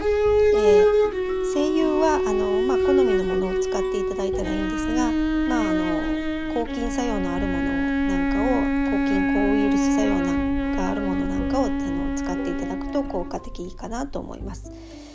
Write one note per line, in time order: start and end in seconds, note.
0.00 1.11 G#4
1.12 4.42 F#4
4.42 6.65 D#4
6.66 13.33 C#4